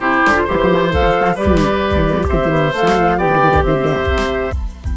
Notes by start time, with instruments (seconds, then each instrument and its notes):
0.00 bassoon C3, clarinet E4, oboe G4, flute C5
0.25 bassoon D3
0.34 clarinet F4
0.44 bassoon E3, clarinet G4, oboe C5
0.90 bassoon F3, clarinet A4, flute F5
1.35 bassoon G3, clarinet G4, oboe B4, flute D5
2.28 bassoon C4, oboe C5, flute E5
2.50 bassoon B3
2.72 bassoon A3, clarinet A4, flute F5
3.17 bassoon B3, clarinet G4, oboe D5, flute G5
3.62 bassoon C4, oboe C5, flute E5
4.06 bassoon C3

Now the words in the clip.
perkembangan prestasi dengan kejeniusan yang berbeda-beda.